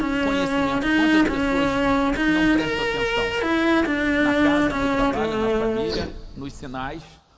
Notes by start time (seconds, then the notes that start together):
0.00 C#4
0.82 D#4
1.28 C#4
2.16 D#4
2.58 A#4
3.41 E4
3.86 D4
4.70 C#4
5.14 A3